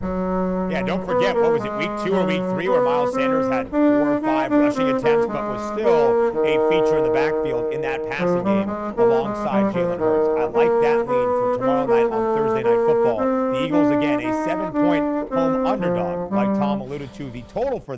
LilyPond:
\new Staff \with { instrumentName = "bassoon" } { \time 4/4 \tempo 4 = 114 fis2 b8 ais8 gis4 | fis4 b4 c'4 d'4 | dis'8 d'8 c'8 ais8 gis4 ais4 | dis2.~ dis8 f8 |
g8 gis8 ais8 gis8 g8 f8 dis4 | ais4 b4 c'8 ais8 a4 | ais4 c'4 d'4 dis'4 | d'4 c'4 f4 g4 | }